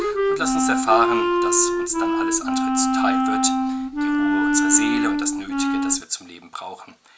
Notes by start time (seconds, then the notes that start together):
0.00 G#4
0.14 G4
0.38 C4
0.86 F4
1.90 E4
2.41 C4
3.92 D4
5.45 C#4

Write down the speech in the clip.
und lass uns erfahren, dass uns dann alles andere zuteil wird, die Ruhe unserer Seele und das Nötige, das wir zum Leben brauchen.